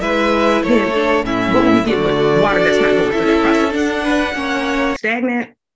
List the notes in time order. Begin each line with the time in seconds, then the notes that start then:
0.00 G#3 E4 B4 E5
0.62 A3 A4 C#5
0.94 D4
1.23 A2 C#4 E4 E5
1.83 D3 A3 F#4 D5
2.49 D4 F#4 A4
3.11 C#4 E4 E5
3.70 D4 F#5
4.03 B4
4.34 A#3 C#4 C#5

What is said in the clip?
then what will we get with water that's not going through that process? Stagnant,